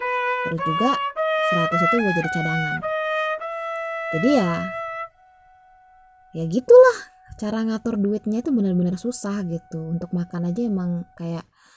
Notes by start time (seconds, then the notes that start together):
0.00 B4
0.58 C#5
1.16 D#5
1.71 E5
1.98 G#5
2.23 F#5
2.81 D#5
3.40 E5
5.09 F#5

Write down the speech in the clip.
Terus juga 100 itu gue jadi cadangan. Jadi ya ya gitulah cara ngatur duitnya itu benar-benar susah gitu. Untuk makan aja emang kayak